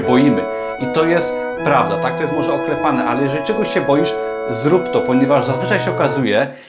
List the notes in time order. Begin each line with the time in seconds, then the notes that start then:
0.00 A3 E4 C#5 F#5
0.78 B3 D#4 B4
1.55 E3 E4 G#5
2.33 E4
2.75 D#4
3.11 C#4 C#5
3.51 B3
3.91 A3 F#5
4.69 B3 B4
5.45 B2 D#4
5.84 A4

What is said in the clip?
boimy. I to jest prawda, tak? To jest może oklepane, ale jeżeli czegoś się boisz, zrób to, ponieważ zazwyczaj się okazuje,